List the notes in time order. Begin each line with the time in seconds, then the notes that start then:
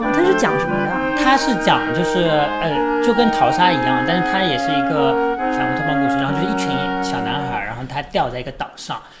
0.00 B3 D4 D5 G5
0.22 A3 C5
0.41 B3 G4 D5
0.66 G3 F4 B4
0.88 C4 D#4 C5
1.13 D4
1.32 D#4 A#4
1.84 D#3
2.23 G#3 C5 G#5
2.68 A#3 D4 A#4
3.14 D#4 G5
3.59 C4 G#4 G#5
4.05 F#5
4.46 C#4 F5
4.94 A#3 A#4 F#5
5.37 C4 D#4 G#4
5.79 C#4 F5
6.26 F#3 A#4 F#5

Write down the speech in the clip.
哦，他是讲什么的啊？他是讲就是呃，就跟淘沙一样，但是他也是一个反乌托邦故事。然后就是一群小男孩，然后他掉在一个岛上，